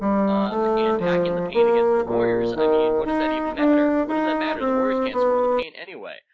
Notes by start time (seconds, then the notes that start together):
0.00 G3
0.49 A3
0.99 F3
1.53 A#3
2.06 A#2
2.55 D#3
3.04 D#4
3.56 D4
4.07 D#4
4.59 C4
5.12 B3